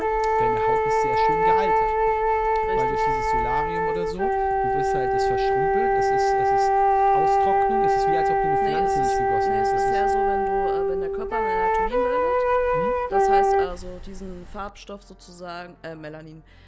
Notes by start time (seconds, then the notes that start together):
0.00 A4
4.18 G4
11.30 A4
11.90 B4
13.10 G4